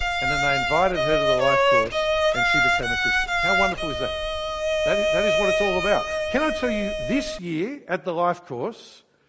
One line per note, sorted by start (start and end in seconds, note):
0.00 0.93 F5
0.94 1.39 D#5
1.39 1.86 C#5
1.91 2.34 D#5
2.34 2.81 F5
2.82 3.27 F#5
3.27 3.74 F5
3.77 7.39 D#5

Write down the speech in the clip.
And then they invited her to the life course, and she became a Christian. How wonderful is that? That is, that is what it's all about. Can I tell you, this year at the life course,